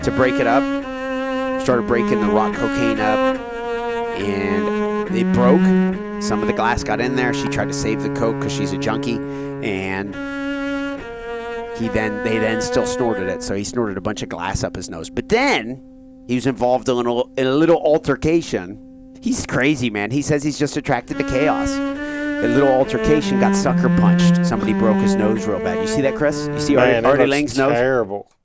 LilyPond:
\new Staff \with { instrumentName = "cello" } { \time 4/4 \tempo 4 = 71 cis'4 c'4 gis4 cis'8 c'8 | ais4 gis4 fis4 gis4 | cis1 | cis'4 ais4 b2 |
c'1~ | c'1~ | c'4 cis'4 d'4 a8 g8 | f4 g4 a4 d4 | }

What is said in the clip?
to break it up. Started breaking the rock cocaine up, and it broke. Some of the glass got in there. She tried to save the coke because she's a junkie, and he then they then still snorted it. So he snorted a bunch of glass up his nose. But then he was involved in a, little- in a little altercation. He's crazy, man. He says he's just attracted to chaos. A little altercation got sucker punched. Somebody broke his nose real bad. You see that, Chris? You see Man, Artie, Artie Lange's nose? Terrible.